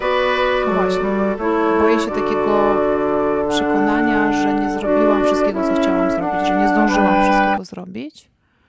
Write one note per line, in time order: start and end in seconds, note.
0.00 0.68 B3
0.00 1.38 F#4
0.00 0.66 B4
0.00 1.37 D5
0.66 1.01 F#3
0.66 6.86 A4
1.01 1.35 G3
1.38 2.07 A3
1.38 2.08 E4
1.38 2.07 C#5
2.07 4.83 D3
2.07 3.46 F#4
2.07 3.45 D5
3.45 4.82 D4
3.45 4.82 F#5
4.82 5.53 D4
4.82 5.50 F#4
4.82 5.51 D5
5.50 6.19 C#4
5.50 6.19 E4
5.50 6.20 E5
6.19 6.88 D4
6.19 7.58 D4
6.19 6.89 F#5
6.87 7.58 G3
6.87 7.56 B4
6.87 7.58 G5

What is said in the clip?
no właśnie. Boję się takiego przekonania, że nie zrobiłam wszystkiego, co chciałam zrobić, że nie zdążyłam wszystkiego zrobić,